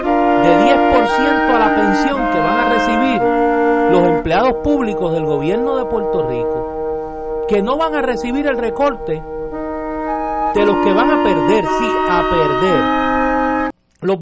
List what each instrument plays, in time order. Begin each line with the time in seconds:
0.00 bassoon D4, clarinet F4, oboe A#4, flute F5
1.07 clarinet D#4, bassoon D#4, flute G5
1.59 clarinet D4
2.12 bassoon G#3, clarinet D#4, oboe C5, flute F5
3.18 bassoon A#3, clarinet D4, oboe A#4
4.23 bassoon D#3, clarinet D#4, flute G5
9.50 bassoon D#4
10.05 flute G#5
10.54 bassoon D4, clarinet F4, flute A#5
11.61 bassoon D#4, clarinet F#4, oboe D#5
12.65 bassoon C4, clarinet D#4, flute G#5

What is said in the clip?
de 10% a la pensión que van a recibir los empleados públicos del gobierno de Puerto Rico, que no van a recibir el recorte de los que van a perder, sí, a perder los